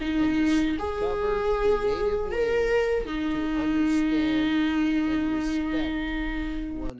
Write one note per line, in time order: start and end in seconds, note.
0.00 0.77 D#4
0.78 2.31 G#4
2.31 3.05 A#4
3.05 6.90 D#4